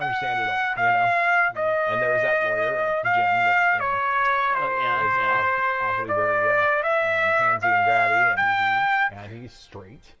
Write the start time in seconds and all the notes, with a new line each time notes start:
0.00 F#5
0.76 F5
1.55 D#5
3.04 F5
3.80 C#5
4.54 C5
6.08 D5
6.83 E5
7.62 F5
8.36 G5